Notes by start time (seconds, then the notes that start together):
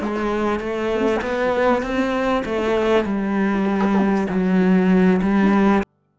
0.00 G#3
0.59 A3
1.21 B3
1.82 C4
2.45 A3
3.04 G3
4.29 F#3
5.22 G3